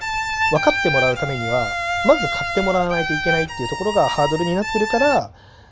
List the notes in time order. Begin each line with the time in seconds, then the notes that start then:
0.00 A5
0.55 G5
1.15 F5
2.89 G5
3.48 A#5
4.61 A5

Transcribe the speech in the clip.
う分かってもらうためにはまず買ってもらわないといけないっていうところがハードルになってるから